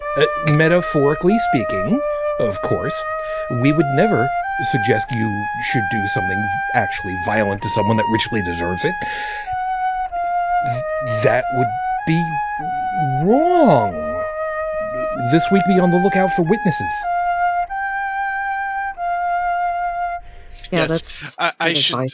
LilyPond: \new Staff \with { instrumentName = "flute" } { \time 4/4 \tempo 4 = 95 d''4 dis''4 f''8 dis''8 d''4 | dis''2 f''4 g''4 | gis''4 g''2 gis''4 | ais''4 gis''2 fis''4 |
f''4 dis''4 f''8 fis''8 gis''4 | fis''4 f''4 dis''2 | f''4 g''4 gis''4 f''4 | g''2 f''2 | }